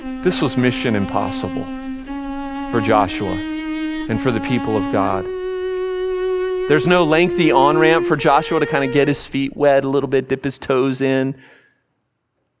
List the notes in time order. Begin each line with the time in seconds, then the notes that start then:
0.00 C4
2.06 C#4
3.07 D#4
4.09 C#4
5.09 F#4
7.14 F4
8.18 A#4